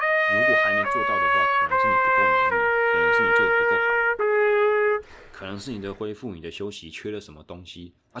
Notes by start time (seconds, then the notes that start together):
0.00 D#5
0.84 C#5
1.70 C5
2.51 A#4
4.19 G#4